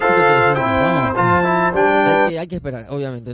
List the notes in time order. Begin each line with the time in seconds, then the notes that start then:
0.00 F4 A4 C5 F5
0.55 C4 E4 G5
1.15 F3 F4 A5
1.44 E4
1.73 G3 D4 G5
2.02 B4